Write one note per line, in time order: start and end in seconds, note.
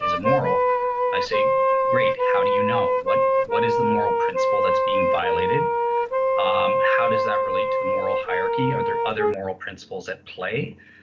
0.00 0.22 D5
0.23 0.41 C5
0.41 1.28 B4
1.30 2.16 C5
2.16 3.03 B4
3.03 3.47 C5
3.48 4.33 A#4
4.33 5.20 C5
5.21 6.08 A#4
6.09 8.26 C5
8.26 9.13 A#4
9.15 9.34 G#4